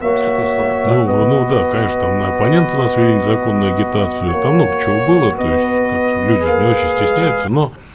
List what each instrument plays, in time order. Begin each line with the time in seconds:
0.00 tuba A#3, trombone F#4, horn C#5, trumpet E5
1.06 tuba B3, horn B4, trumpet D#5
4.27 tuba A#3, trumpet C#5, horn C#5
5.35 tuba B3, horn B4, trumpet D#5
6.39 tuba A#3, trombone G#4, trumpet F5
6.97 tuba G#3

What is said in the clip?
Есть такое слово. Так. Ну, ну да, конечно, там на оппоненты у нас вели незаконную агитацию, там много чего было, то есть как, люди же не очень стесняются, но